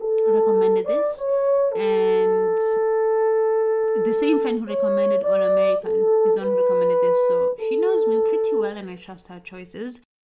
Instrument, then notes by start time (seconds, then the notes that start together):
horn
0.00 A4
0.85 D5
1.17 C#5
1.72 A4
4.67 C#5
5.23 D5
5.83 A4
6.41 B4
7.58 A4